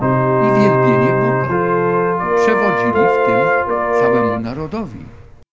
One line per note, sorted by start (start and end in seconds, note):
0.00 1.47 C3
0.00 1.46 D#4
0.00 1.48 G4
0.00 2.18 C5
1.48 2.21 F3
1.48 4.43 F4
1.48 2.21 A4
2.18 2.91 A#3
2.18 2.94 A#4
2.18 2.92 D5
2.91 3.64 A3
2.91 3.67 C5
2.91 3.67 F5
3.66 4.40 A#3
3.66 4.40 A#4
3.66 4.42 D5